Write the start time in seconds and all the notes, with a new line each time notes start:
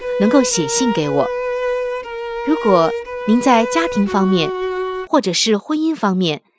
0.00 B4
0.51 A#4
1.01 B4
2.02 A#4
3.05 B4
4.05 F#4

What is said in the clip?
能够写信给我。如果您在家庭方面，或者是婚姻方面、